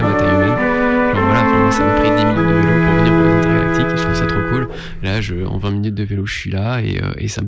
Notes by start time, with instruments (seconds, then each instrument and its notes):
0.00 double bass F#3, viola D4, trumpet A4 D5
0.57 double bass G#3, viola B3, trumpet B4
1.14 double bass A3, viola C4, trumpet A4 C5
1.73 viola D4, trumpet B4
2.34 double bass E3, viola E4, trumpet G#4